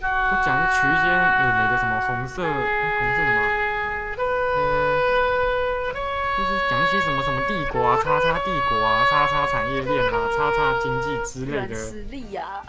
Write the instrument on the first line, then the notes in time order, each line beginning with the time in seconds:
oboe
0.00 F#4
2.42 G#4
4.17 B4
5.94 C#5
7.74 A4
8.05 B4
8.34 C#5
9.85 B4
10.11 A#4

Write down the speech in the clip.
都讲就取一些有的没的，什么红色，哎、红色什么，呃。就是讲一些什么什么帝国啊，叉叉帝国啊，叉叉产业链啊，叉叉经济之类的，实力啊。